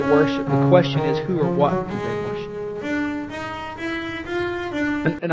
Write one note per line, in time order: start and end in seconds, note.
0.00 0.47 C#4
0.47 0.94 C#3
0.95 1.40 D#3
1.40 1.63 F3
1.68 1.89 F#3
1.89 2.81 G#3
2.81 3.29 D4
3.29 3.77 D#4
3.78 4.25 E4
4.26 4.72 F4
4.72 5.19 D4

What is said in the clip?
worship? The question is who or what do they worship? And, and